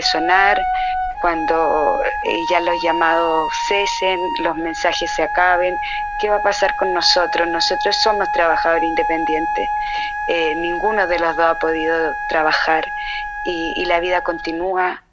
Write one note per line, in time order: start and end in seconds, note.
0.00 1.13 F#5
1.14 2.24 G#5
2.24 4.50 A#5
4.51 14.68 G#5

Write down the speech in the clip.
sonar, cuando eh, ya los llamados cesen, los mensajes se acaben, ¿qué va a pasar con nosotros? Nosotros somos trabajadores independientes, eh, ninguno de los dos ha podido trabajar y, la vida continúa,